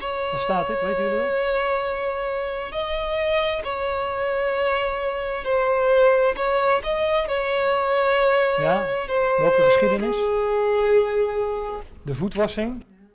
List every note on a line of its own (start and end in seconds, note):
0.00 2.71 C#5
2.71 3.62 D#5
3.64 5.44 C#5
5.44 6.35 C5
6.36 6.81 C#5
6.83 7.27 D#5
7.27 9.07 C#5
9.07 9.98 C5
10.00 11.81 G#4